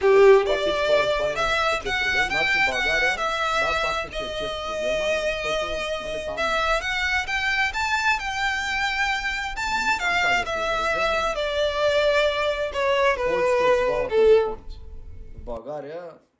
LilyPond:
\new Staff \with { instrumentName = "violin" } { \time 4/4 \tempo 4 = 132 g'4 d''2 e''4 | fis''4 g''4 fis''4 e''4~ | e''4 dis''2.~ | dis''2 e''4 fis''4 |
g''4 a''4 g''2~ | g''4 a''4 f''4 e''4~ | e''4 d''2. | cis''4 b'2 a'4 | }